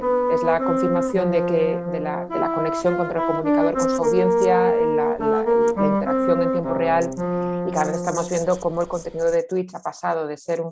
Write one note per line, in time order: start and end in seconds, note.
0.00 0.57 B3
0.57 1.14 C4
1.14 2.28 F3
2.28 2.85 E4
2.85 3.13 F4
3.16 3.42 E4
3.42 3.71 D4
3.73 4.00 C4
4.00 5.16 A#3
5.19 5.44 A3
5.44 5.73 A#3
5.75 6.03 G3
6.03 6.61 C4
6.61 7.16 C3
7.16 8.31 F3